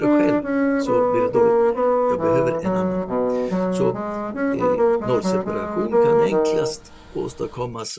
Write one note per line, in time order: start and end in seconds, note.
0.00 0.42 D4
0.42 0.84 C#4
0.84 1.28 B3
1.33 1.74 A#3
1.74 2.17 B3
2.17 2.60 E3
2.63 3.06 F#3
3.07 3.50 B2
3.50 3.92 F#3
3.92 4.33 G#3
4.33 4.55 C#4
4.59 4.76 B3
4.76 4.98 A#3
5.00 5.21 G#3
5.22 5.44 F#3
5.44 5.88 G#3
5.90 6.29 A#3
6.29 6.72 D#3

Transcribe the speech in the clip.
det själv så blir det dåligt. Jag behöver en annan. Så eh, nollseparation kan enklast åstadkommas